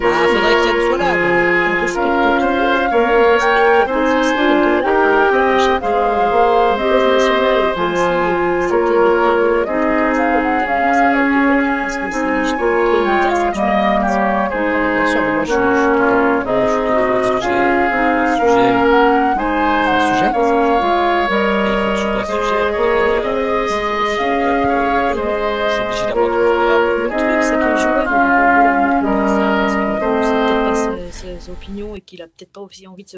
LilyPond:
<<
  \new Staff \with { instrumentName = "flute" } { \time 4/4 \tempo 4 = 62 cis''4 gis''4 f''4. g''8 | gis''4 g''4 f''4 dis''4 | gis''4 cis''4 dis''8 f''16 fis''16 f''8 cis''8 | gis''4. g''16 f''16 dis''8 cis''8 c''4 |
cis''4 dis''4 f''4. fis''8 | gis''8 fis''8 f''4 dis''2~ | dis''4 f''4 dis''4 cis''4 | dis''4 f''4 dis''2 | }
  \new Staff \with { instrumentName = "oboe" } { \time 4/4 ais'4 gis'4 ais'8 c''8 cis''4 | c''4 ais'8 dis''8 c''2~ | c''4 ais'4 gis'2~ | gis'4 cis''4 dis''8 g'8 gis'4 |
fis'8 f'8 dis'4 gis'4 ais'4 | c''4 cis''2 c''8 cis''8 | dis''4. cis''8 c''4 ais'4 | gis'8 fis'8 f'4 ais'4 c''4 | }
  \new Staff \with { instrumentName = "clarinet" } { \time 4/4 f'2. ais'4 | dis'8 f'8 g'4 gis'4 g'4 | f'2 dis'4 cis'4~ | cis'8 dis'8 f'4 ais4 dis'4 |
cis'4 gis'8 fis'8 f'8 dis'8 cis'4 | dis'4 cis'8 f'8 ais'4 gis'4~ | gis'2. f'4 | dis'4 cis'2 c'4 | }
  \new Staff \with { instrumentName = "bassoon" } { \time 4/4 ais4 f4 cis'4 ais4 | c'8 d'8 dis'8 c'8 gis8 ais8 c'4 | f4 ais4 c'4 cis'4~ | cis'8 c'8 ais8 gis8 g4 gis4 |
ais4 c'4 cis'8 c'8 ais4 | gis4 ais8 gis8 g4 gis8 ais8 | c'8 gis8 cis'4 gis4 ais4 | c'4 cis'4 g4 a4 | }
>>